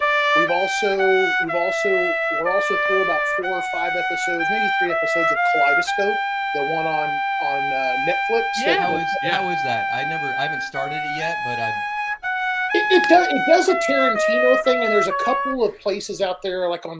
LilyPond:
\new Staff \with { instrumentName = "trumpet" } { \time 4/4 \tempo 4 = 123 d''4 g''4 fis''4 e''4~ | e''4 d''2 fis''4~ | fis''4 g''4 e''4 f''4 | g''1~ |
g''1~ | g''2 fis''4 gis''4~ | gis''4 fis''4 gis''4 fis''4 | e''4 dis''4 e''4 cis''4 | }